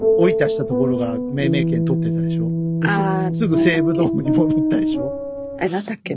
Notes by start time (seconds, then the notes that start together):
0.00 A3
0.70 B3
1.39 E3
3.51 E4
4.24 D#4
4.93 C#4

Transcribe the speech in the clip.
置いたしたところが命名権取ってたでしょ？ですあーすぐ西武ドームに戻ったでしょ？え、なんだっけ？